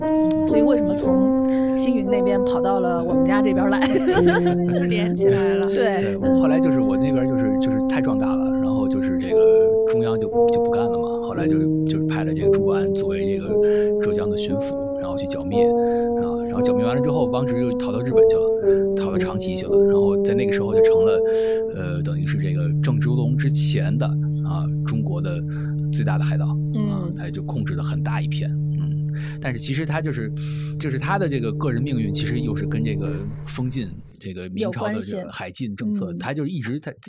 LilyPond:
\new Staff \with { instrumentName = "tuba" } { \time 4/4 \tempo 4 = 58 dis'8 d'8 c'4 b4 c'4 | f4 g4 c'2~ | c'4 a4 ais4 dis4 | g4 gis4 cis'4 ais4 |
b4. a8 g8 fis8 g4 | a4 d2.~ | d1~ | d1 | }